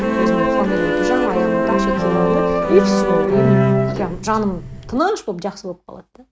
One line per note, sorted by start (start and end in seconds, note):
0.00 0.65 A3
0.00 0.64 C4
0.00 0.66 E4
0.00 0.67 C5
0.64 1.31 G#3
0.64 1.30 D4
0.64 1.30 F4
0.64 1.33 B4
1.30 1.64 A3
1.30 2.62 C4
1.30 1.96 E4
1.30 1.98 C5
1.66 1.96 G3
1.96 2.62 F3
1.96 2.64 A4
1.96 3.30 D5
2.62 3.30 G3
2.62 3.28 B3
2.62 3.97 G4
3.29 3.96 C3
3.29 3.95 G3
3.29 3.98 E5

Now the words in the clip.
өзімнің фланелевый пижама аяғыма тапочка киіп аламын да и все и прям жаным тыныш болып жақсы болып қалады да.